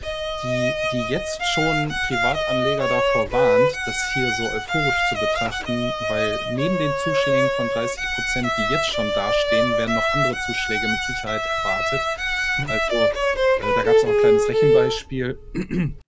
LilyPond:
\new Staff \with { instrumentName = "violin" } { \time 4/4 \tempo 4 = 128 dis''2. f''4 | fis''8 f''8 dis''4 cis''4 b'4 | fis''2 f''4 dis''8 f''16 fis''16 | dis''2 cis''2~ |
cis''4 fis''4 e''4 d''4~ | d''4 e''4 fis''2 | e''2 fis''4 e''8 d''8 | cis''8 c''8 b'8 a'8 gis'4 a'4 | }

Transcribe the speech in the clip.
die, die jetzt schon Privatanleger davor warnt, das hier so euphorisch zu betrachten, weil neben den Zuschlägen von 30 Prozent, die jetzt schon dastehen, werden noch andere Zuschläge mit Sicherheit erwartet. Hm. Also äh, da gab es auch ein kleines Rechenbeispiel.